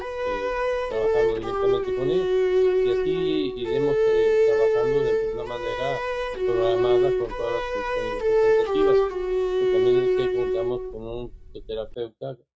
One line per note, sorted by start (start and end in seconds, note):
0.00 0.91 B4
0.91 1.36 A4
1.42 1.83 G4
1.83 3.64 F#4
3.64 5.46 A4
5.46 6.35 B4
6.35 7.26 F#4
7.29 8.20 B4
8.20 8.65 A4
8.65 9.10 G4
9.10 10.91 F#4